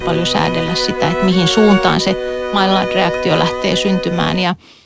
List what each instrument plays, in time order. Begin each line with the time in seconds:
0.00 cello B2, viola F#4, violin B4 D#5
0.68 cello B3
0.98 violin E5
1.29 cello A#3, violin C#5 F#5
1.97 cello B3, violin B4 D#5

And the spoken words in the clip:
paljon säädellä sitä, että mihin suuntaan se Maillard-reaktio lähtee syntymään. Ja